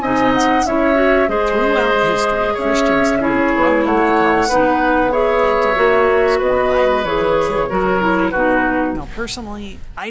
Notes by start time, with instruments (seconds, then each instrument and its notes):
0.00 bassoon C4, clarinet D#4, oboe D#5, flute G#5
0.34 flute F#5
0.66 bassoon C#4, clarinet E4, oboe C#5, flute E5
0.94 clarinet F#4
1.27 bassoon G#3, clarinet G#4, oboe C5, flute D#5
2.54 bassoon C#4, oboe C#5, flute E5
3.20 clarinet E4, oboe G#4, flute C#5
3.55 bassoon B3
3.85 bassoon A3, oboe C#5, flute F#5
4.48 bassoon B3, clarinet D#4, oboe B4
5.11 clarinet G#4, oboe C#5, flute E5
5.74 bassoon A#3, clarinet F#4
6.38 bassoon B3, oboe B4, flute D#5
7.04 bassoon E3, clarinet G#4, flute C#5
7.69 bassoon F#3, clarinet F#4, oboe A#4
8.00 clarinet E4
8.30 bassoon B2, clarinet D#4, oboe F#4, flute B4